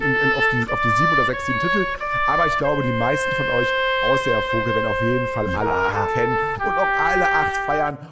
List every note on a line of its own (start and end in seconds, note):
0.00 0.66 A4
0.67 1.32 D5
1.32 1.98 C#5
1.99 2.63 D5
2.63 5.60 C5
5.60 5.93 A#4
5.93 6.58 A4
6.58 7.90 G4